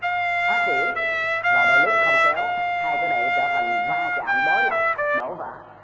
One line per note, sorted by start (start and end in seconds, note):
0.02 0.95 F5
0.95 1.42 E5
1.43 1.86 F5
1.86 2.33 E5
2.36 4.25 F5
4.26 4.70 G5
4.70 4.94 E5
4.97 5.20 D5